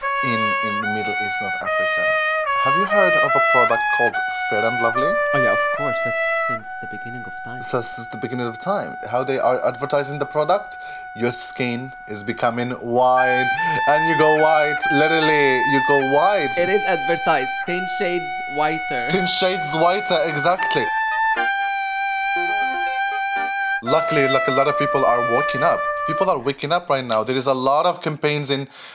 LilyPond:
\new Staff \with { instrumentName = "trumpet" } { \time 4/4 \tempo 4 = 73 cis''4 fis''4 dis''4 cis''8 dis''8 | e''8 gis''8 fis''4 d''4 e''4 | fis''1~ | fis''1 |
g''8 a''4 fis''8 g''8 a''4 g''8~ | g''4. fis''2~ fis''8~ | fis''4 a''4 g''2~ | g''4 e''4 d''2 | }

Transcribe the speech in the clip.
in in the Middle East, North Africa. Have you heard of a product called Fair and Lovely? oh yeah, of course. That's since the beginning of time. So Since the beginning of time, how they are advertising the product, your skin is becoming white, and you go white. Literally, you go white. It is advertised. Ten shades whiter. Ten shades whiter, exactly. Luckily, like a lot of people are waking up. People are waking up right now. There is a lot of campaigns in,